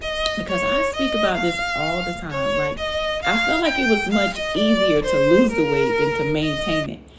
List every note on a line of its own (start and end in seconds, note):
0.01 0.47 D#5
0.48 0.93 C#5
0.93 1.34 D#5
1.34 2.25 F5
2.30 2.76 C#5
2.77 3.22 D#5
3.22 3.64 F5
3.64 4.10 G5
4.11 4.34 F5
4.35 4.56 D#5
4.56 5.02 D5
5.03 5.49 C5
5.49 6.40 A#4
6.42 6.86 D#5